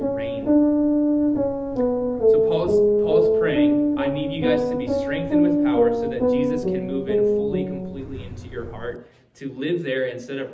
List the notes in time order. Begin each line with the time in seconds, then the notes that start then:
0.00 C#4
0.46 D4
1.35 C#4
1.76 B3
2.20 A3
2.66 G#3
3.09 A3
3.53 D4
3.96 C#4
4.41 B3
4.87 C#4
5.30 D4
5.74 A#3
6.19 B3
6.63 F#3
7.07 G#3
7.51 F#3